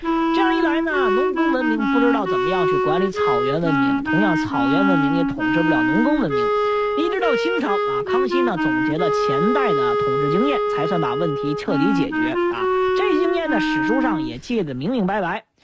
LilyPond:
\new Staff \with { instrumentName = "clarinet" } { \time 4/4 \tempo 4 = 134 e'2 fis'4 e'8 dis'8 | cis'4 fis'2 gis'4 | cis'4 dis'4 cis'2 | dis'2 gis'2 |
ais'4 gis'4 fis'8 f'8 dis'4 | gis'1~ | gis'2 cis'4 dis'8 f'8 | fis'2 dis'2 | }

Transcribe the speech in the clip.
这样一来呢，农耕文明不知道怎么样去管理草原文明，同样草原文明也统治不了农耕文明。一直到清朝啊，康熙呢总结了前代的统治经验，才算把问题彻底解决啊。这经验呢，史书上也记得明明白白：